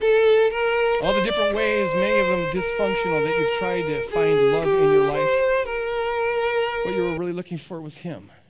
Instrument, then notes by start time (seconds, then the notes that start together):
violin
0.00 A4
0.50 A#4
1.03 C5
1.27 D5
1.55 C5
2.54 A#4
4.11 G#4
4.63 G4
5.14 C5
5.65 A#4